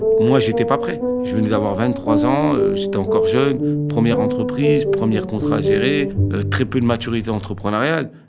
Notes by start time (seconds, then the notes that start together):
0.00 A3
0.51 A#3
1.00 B3
1.52 C#4
2.06 D4
2.55 G3
3.06 A3
3.57 D3
4.10 B3
4.61 A3
4.84 G3
5.11 F#3
5.38 D3
5.62 G3
6.15 G2